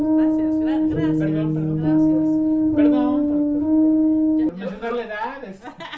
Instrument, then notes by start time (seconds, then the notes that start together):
tuba
0.00 D#4
0.93 D#3
1.82 D#4
2.73 D4
3.60 D#4